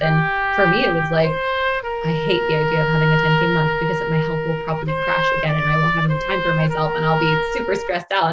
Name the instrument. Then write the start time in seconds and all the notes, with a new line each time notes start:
oboe
0.00 G4
1.22 C5
1.82 A#4
4.87 C5
5.47 D5
6.08 C5
6.69 A#4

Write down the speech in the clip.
And for me, it was like, I hate the idea of having a 10K month because my health will probably crash again and I won't have any time for myself and I'll be super stressed out.